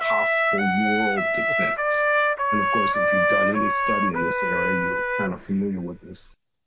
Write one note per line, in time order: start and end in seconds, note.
0.00 0.58 E5
0.58 1.17 F#5
1.17 1.76 E5
1.77 2.36 D5
2.38 2.94 C#5
2.94 3.53 D5
3.53 4.13 C#5
4.14 5.33 B4